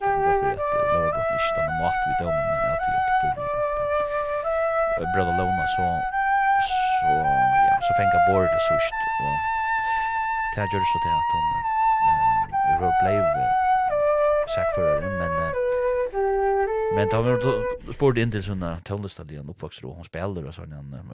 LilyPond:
\new Staff \with { instrumentName = "flute" } { \time 4/4 \tempo 4 = 108 g'4 d''4 e''4 fis''4 | e''4 fis''4 d''2 | e''4 fis''2 g''4 | fis''4 g''4 f''4 e''4 |
a''2. ais''4~ | ais''4 a''4. g''8 fis''8 e''8 | fis''4 d''4 e''8 d''8 cis''4 | b'4 g'4 a'4 b'4 | }